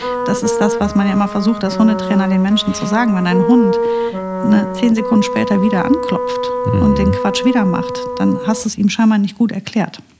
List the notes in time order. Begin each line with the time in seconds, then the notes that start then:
0.00 B3
0.41 A#3
0.80 G#3
1.64 F#3
2.48 G#3
3.29 A#3
4.11 F#3
4.95 B3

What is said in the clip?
das ist das, was man ja immer versucht, als Hundetrainer den Menschen zu sagen. Wenn ein Hund eine, zehn Sekunden später wieder anklopft mhm. und den Quatsch wieder macht, dann hast du es ihm scheinbar nicht gut erklärt.